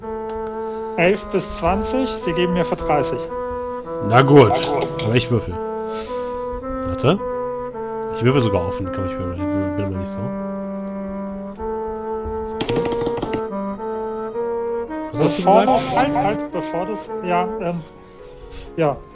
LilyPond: \new Staff \with { instrumentName = "bassoon" } { \time 4/4 \tempo 4 = 109 a2 gis4 a4 | b4 e4 b4 e4~ | e2 a4 b4 | c'4 b4 a4 b4 |
c'4 d'4 g2~ | g4 a2 ais4 | a8 g8 a4 ais4 dis'8 d'8 | c'4 d'4 dis'4 a4 | }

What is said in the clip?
11 bis 20. Sie geben mir für 30. Na gut. Aber ich würfel. Warte. Ich würfel sogar offen, glaube ich, bin, bin mir nicht so. Was hast du Bevor gesagt? du, halt, halt, bevor du, ja, ähm, ja,